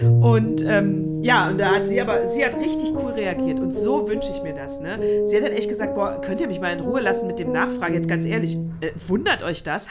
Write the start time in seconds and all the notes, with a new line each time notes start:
0.00 A#2
0.41 D#3
1.65 G3
2.10 A#3
2.51 D#4
2.94 C#4
3.35 C4
3.74 G#3
4.13 C#4
4.96 G#3
5.80 C#4
6.83 B3
7.03 A#3
7.44 B3
7.86 E3